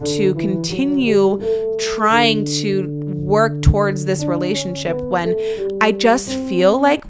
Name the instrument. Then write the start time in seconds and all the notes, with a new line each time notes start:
tuba
0.00 D3
0.34 E3
0.69 F#3
1.05 G3
1.41 A3
2.10 D3
4.19 D4
4.51 C#4
4.86 B3
5.23 A3
5.57 G3
6.27 C4